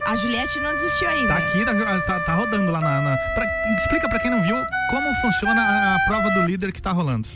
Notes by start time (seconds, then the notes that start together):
0.00 D5
2.80 E5
4.71 F#5
5.44 G5
6.11 E5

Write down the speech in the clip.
A Juliette não desistiu ainda. Tá aqui, tá, tá- tá rodando lá na. na- pra- explica pra quem não viu como funciona a, a prova do líder que tá rolando.